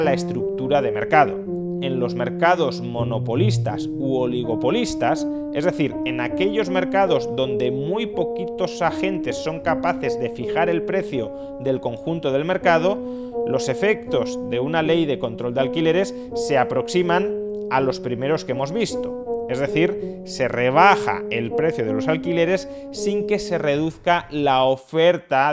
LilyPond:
\new Staff \with { instrumentName = "tuba" } { \time 4/4 \tempo 4 = 81 f8 g8 gis8 g8 f2 | b,8 ais,8 dis4 dis'4 d'4 | dis'8 d'8 c'8 ais8 gis4 ais4 | dis'8 cis'8 c'8 ais8 gis4 cis'4~ |
cis'4 b4 ais4 b4 | fis4 b4 ais4 gis4 | fis4 cis'8 b8 ais8 gis8 fis4 | gis4 ais8 c'8 cis'4 gis4 | }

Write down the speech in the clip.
la estructura de mercado. En los mercados monopolistas u oligopolistas, es decir, en aquellos mercados donde muy poquitos agentes son capaces de fijar el precio del conjunto del mercado, los efectos de una ley de control de alquileres se aproximan a los primeros que hemos visto. Es decir, se rebaja el precio de los alquileres sin que se reduzca la oferta